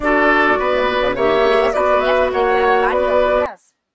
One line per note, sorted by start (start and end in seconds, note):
0.00 0.57 D4
0.00 1.17 F#4
0.00 0.58 A4
0.00 1.15 D5
0.58 1.16 B3
0.58 1.15 B4
1.15 1.74 A#3
1.15 1.74 G4
1.15 1.73 C#5
1.15 1.72 E5
1.72 2.32 B3
1.72 3.46 F#4
1.72 2.31 B4
1.72 2.00 D5
2.00 2.28 E5
2.32 2.90 A#3
2.32 2.88 C#5
2.32 2.89 F#5
2.88 3.46 B3
2.88 3.46 B4
2.88 3.46 D5